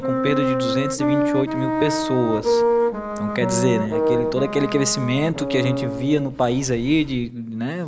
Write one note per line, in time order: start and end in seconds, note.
0.00 0.97 C4
0.98 1.45 D4
1.45 2.41 D#4
2.43 2.91 A#3
2.91 3.39 G#3
3.39 3.87 F#3
3.89 4.34 D#3
4.34 5.30 G#3
5.33 6.30 C#3